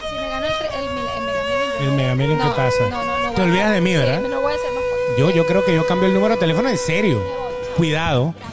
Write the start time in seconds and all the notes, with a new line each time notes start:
0.00 D#5
0.69 C#5
2.19 A#4
2.54 B4
2.94 C#5
3.31 A#4
3.66 B4